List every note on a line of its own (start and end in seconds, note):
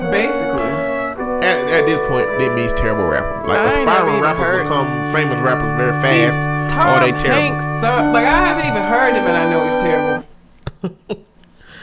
0.00 1.14 A#3
0.00 1.16 C#4
0.00 1.13 C#5
0.00 0.58 F#5
0.58 1.15 E5
1.16 1.74 B3
1.16 2.26 F#4
1.16 3.40 B4
1.16 3.43 D5
1.74 2.28 A3
2.26 3.42 G#3
2.26 4.53 E4
3.40 4.54 A3
3.40 9.06 A4
3.40 4.56 C#5
4.54 7.94 D3
4.54 7.95 F#4
4.54 7.95 D5
7.95 10.21 D4
7.95 8.50 D4
7.95 9.05 F#5
8.50 9.06 C#4
9.05 10.21 B3
9.05 10.20 B4
9.05 10.19 G5